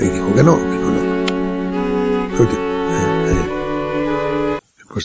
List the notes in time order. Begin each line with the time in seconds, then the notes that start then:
0.00 F#3 A3 C#4 F#4
1.71 B3 G#4
2.28 C#4 F#4 A4
2.86 E3
3.44 D3 D4 B4
4.05 G#4